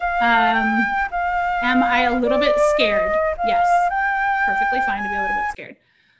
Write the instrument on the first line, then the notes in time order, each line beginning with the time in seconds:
flute
0.00 F5
0.53 G5
1.10 F5
2.24 D5
2.79 D#5
3.37 F5
3.89 G5
4.96 G#5